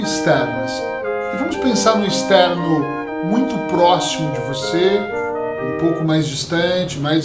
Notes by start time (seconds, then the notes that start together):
0.00 D#4 A#4 G5
0.26 D4
0.51 C4 C5
0.78 A#3
1.00 G#3 G#4 F5
1.51 G3 D4 B4 G5
2.06 C4 D#4 C5
2.43 G#5
2.54 D4 F4 A#4 A#5
2.81 G#5
3.06 D#4 G5
3.85 D4
4.09 C4 C5
4.31 A#3
4.60 G#3 F5
5.08 A#3 D4 A#4
5.34 D#5
5.57 D#3 G4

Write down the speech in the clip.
externas. E vamos pensar no externo muito próximo de você, um pouco mais distante, mais